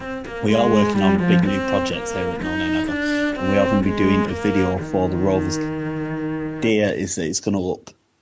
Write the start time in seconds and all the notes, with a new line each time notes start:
0.00 C4
0.26 A#3
0.48 G#3
0.96 G3
1.19 F3
1.46 C4
1.92 A#3
2.41 D#4
2.87 D4
3.35 C4
3.84 G#3
4.29 A#3
4.80 D#3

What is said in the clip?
We are working on a big new project here at No Nay Never, and we are going to be doing a video for the Rovers. The idea is that it's going to look